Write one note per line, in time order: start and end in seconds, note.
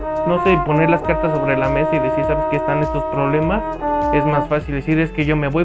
0.00 0.34 D#4
0.35 0.66 F4
0.66 1.01 D4
1.03 3.79 D#4
3.80 4.49 D4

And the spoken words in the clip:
no sé, poner las cartas sobre la mesa y decir, sabes que están estos problemas, es más fácil decir es que yo me voy